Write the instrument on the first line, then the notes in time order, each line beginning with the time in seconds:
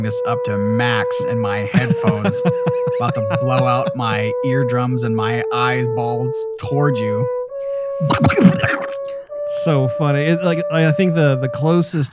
horn
0.00 B4
1.76 A#4
2.21 B4
3.07 C#5
3.98 B4
4.88 A4
6.62 B4
7.48 C#5
9.28 D5